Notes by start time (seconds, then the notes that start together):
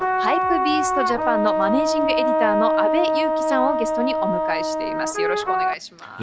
0.00 F#4
1.15 D#4
5.14 G#4
5.46 F#4